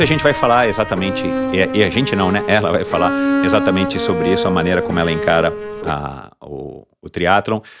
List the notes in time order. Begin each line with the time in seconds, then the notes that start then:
0.00 D#4
0.98 C4
1.93 G#3
2.93 C#4
3.92 A#3
4.91 G#3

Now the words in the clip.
A gente vai falar exatamente, e, a gente não, né? Ela vai falar exatamente sobre isso, a maneira como ela encara a, o, o triatlon.